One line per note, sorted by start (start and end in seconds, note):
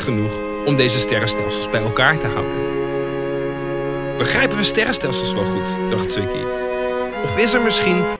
0.00 2.14 G#3
0.00 2.11 D#4
0.00 5.00 G#4
0.00 1.87 C5
1.87 6.08 C#5
2.12 4.99 C#3
2.12 5.01 F4
4.99 6.04 F#3
4.99 7.12 F#4
4.99 6.05 A#4
6.08 7.13 B3
6.08 8.16 B4
6.08 7.11 D#5
7.11 8.16 G#3
7.11 8.16 G#4
7.11 8.16 F5